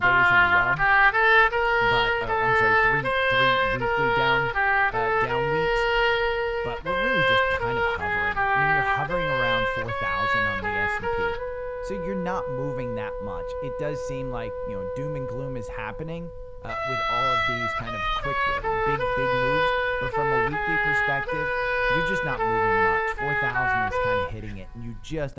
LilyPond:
\new Staff \with { instrumentName = "oboe" } { \time 4/4 \tempo 4 = 79 f'4 g'8 a'8 ais'4 a'4 | c''4 ais'4 g'8 a'8 ais'4~ | ais'4 c''4 ais'8 gis'8 g'4 | c''4 cis''4 gis'8 ais'8 b'4~ |
b'1~ | b'2 e''4. dis''8 | cis''8 a'8 b'4. a'8 gis'4 | b'4. a'4 gis'8 fis'8 b'8 | }